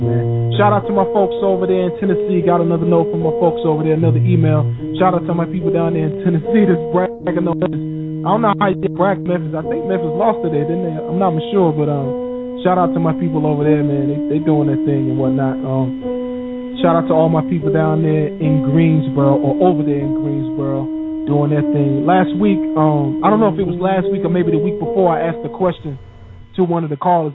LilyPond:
\new Staff \with { instrumentName = "tuba" } { \time 4/4 \tempo 4 = 75 ais,4 ais4. gis8 g8 gis8 | ais4 ais,4 dis4 g4 | ais4 dis2. | ais2. b4 |
c'4 d'4 dis'4 c'4 | b4 c'4 g4 c'4 | d'4 dis'2 d'4 | dis'4 dis8 f8 g8 gis8 ais4 | }